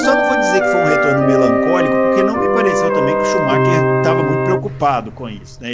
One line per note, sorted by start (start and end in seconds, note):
0.00 1.15 B3
0.00 0.61 D4
0.00 1.74 D5
0.00 0.60 G5
0.60 2.34 G4
0.60 1.18 F5
1.19 2.35 C4
1.19 2.33 D#5
1.74 2.32 C5
2.32 3.48 G3
2.32 2.91 F4
2.32 3.47 B4
2.32 2.89 D5
2.89 4.64 D#4
2.89 4.62 C5
3.47 4.63 C3
3.47 4.62 G4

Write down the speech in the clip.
só não vou dizer que foi um retorno melancólico, porque não me pareceu também que o Schumacher estava muito preocupado com isso. Né?